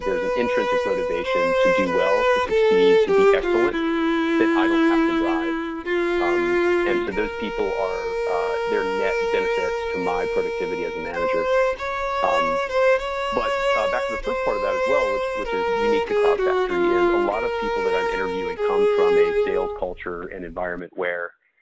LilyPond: \new Staff \with { instrumentName = "violin" } { \time 4/4 \tempo 4 = 97 b'2 c''4 b'4 | a'4 g'8 f'8 e'2~ | e'4. f'2 ais'8~ | ais'1~ |
ais'2 c''4 cis''4~ | cis''8 c''8 cis''2 c''4~ | c''4 ais'4 gis'8 fis'8 f'4 | ais'2 gis'2 | }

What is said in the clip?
There's an intrinsic motivation to do well, to succeed, to be excellent that I don't have to drive. Um, and so those people are uh, their net benefits to my productivity as a manager. Um, but uh, back to the first part of that as well, which which is unique to Cloud Factory, is a lot of people that I'm interviewing come from a sales culture and environment where